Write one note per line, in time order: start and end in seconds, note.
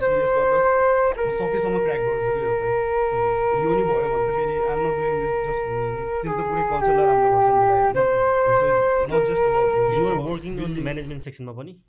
0.00 1.13 C5
1.16 6.25 A#4
6.25 6.80 G#4
6.80 7.93 G4
7.94 9.07 C5
9.10 10.23 A#4